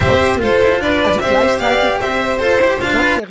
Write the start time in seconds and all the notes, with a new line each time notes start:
0.00 C4 G4 C5 E5
0.38 F4 A4 C5
0.61 E4
0.79 D4 B4 D5
1.19 C4 G4 C5 E5
1.58 B3 D5 F5
1.99 C4 C5 E5
2.38 F4 A4 C5
2.57 E4 G4
2.81 D4 F4 F5
2.99 B4